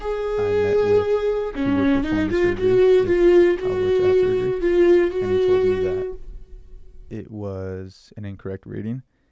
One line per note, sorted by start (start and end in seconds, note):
0.00 1.54 G#4
1.55 2.03 C#4
2.03 2.29 D#4
2.30 2.55 F4
2.57 3.06 F#4
3.06 3.57 F4
3.59 4.61 F#4
4.61 5.10 F4
5.10 6.13 F#4